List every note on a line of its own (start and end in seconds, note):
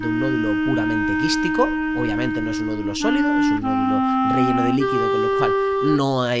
0.00 2.99 D#4
2.99 3.59 D4
3.61 4.78 C4
4.78 5.98 G4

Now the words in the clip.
de un nódulo puramente quístico, obviamente no es un nódulo sólido, es un nódulo relleno de líquido, con lo cual no,